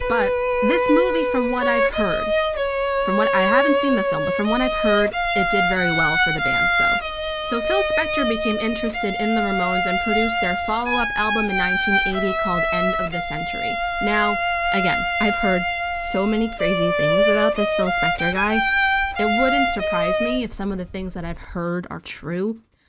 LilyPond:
\new Staff \with { instrumentName = "violin" } { \time 4/4 \tempo 4 = 94 b'2~ b'8 cis''8 dis''4 | cis''2. dis''4 | f''4 fis''4 f''4 dis''4~ | dis''2 f''2~ |
f''4 gis''4 g''4 e''4~ | e''8 f''2.~ f''8~ | f''2 d''4. dis''8 | f''8 g''16 gis''16 g''4 f''4 dis''4 | }